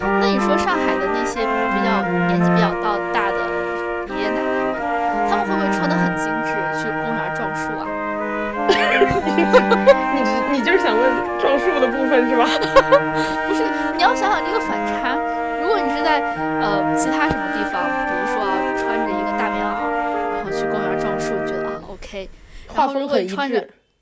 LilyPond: <<
  \new Staff \with { instrumentName = "flute" } { \time 4/4 \tempo 4 = 88 d''4 dis''4 f''4. dis''8 | d''2 dis''4 f''4 | g''2.~ g''8 dis''8~ | dis''8 f''4 g''4.~ g''16 gis''16 ais''8~ |
ais''8 gis''8 g''2.~ | g''4. f''2~ f''8 | g''8 f''8 g''2. | f''2 dis''2 | }
  \new Staff \with { instrumentName = "trumpet" } { \time 4/4 ais'8 a'8 g'4 c''4 ais'8 a'8 | ais'2 g'4 ais'4~ | ais'2.~ ais'8 c''8 | b'8 c''4 b'4 c''4 ais'8~ |
ais'8 d''4 ais'2~ ais'8~ | ais'8 c''4. ais'2~ | ais'2 d''4 g'4 | c''4 ais'8 gis'8 g'2 | }
  \new Staff \with { instrumentName = "saxophone" } { \time 4/4 g'8 f'8 dis'8 d'8 c'4 f'4~ | f'2 dis'4 d'4 | dis'1~ | dis'8 d'8 c'8 d'4 dis'4 f'8~ |
f'4. dis'2~ dis'8~ | dis'2. d'4 | dis'2 d'4 dis'4~ | dis'4 d'4 ais2 | }
  \new Staff \with { instrumentName = "cello" } { \time 4/4 g4 c'8 ais8 a8 g8 f4 | ais2 c'4 ais8 gis8 | g8 f8 dis2~ dis8 gis8~ | gis4. g4 c'4 d'8~ |
d'8 ais4 dis'4 dis4 dis'8 | d'8 c'8 ais8 gis8 ais2 | dis4 dis'8 d'8 c'8 b8 c'8 ais8 | gis4 ais4 dis2 | }
>>